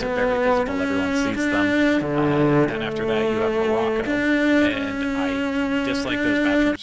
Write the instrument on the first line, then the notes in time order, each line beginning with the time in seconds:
cello
0.00 B3
0.66 C#4
1.34 D4
2.01 D3
2.69 A3
4.06 D4
4.71 C#4
6.07 D4